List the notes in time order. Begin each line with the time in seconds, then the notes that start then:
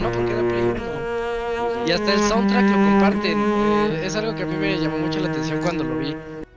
0.00 A#2
0.77 A#3
1.94 G#3
2.34 G3
3.13 G#3
3.90 D#3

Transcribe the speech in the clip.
¿no? Porque era Play 1. Sí. Ujú. Y hasta el soundtrack lo comparten. Eh, es algo que a mí me llamó mucho la atención cuando lo vi.